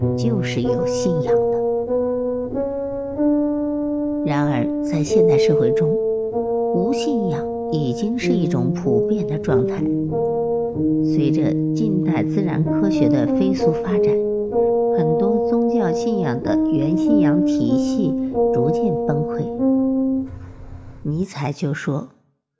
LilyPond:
\new Staff \with { instrumentName = "tuba" } { \time 4/4 \tempo 4 = 95 b,4 b4 ais4 b4 | cis'4 d'2. | a2 ais2~ | ais4 f4 gis4 g8 dis8 |
ais4 dis2. | dis'8 d'8 c'8 ais8 gis4 ais4~ | ais2 dis'4 d'4 | c'4 ais2 c'4 | }